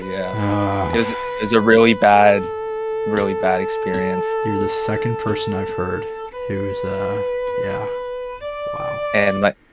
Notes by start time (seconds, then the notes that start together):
0.00 B4
2.10 A4
6.32 B4
8.40 D5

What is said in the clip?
yeah Ah, it was it was a really bad really bad experience you're the second person I've heard who's uh yeah. Wow. and like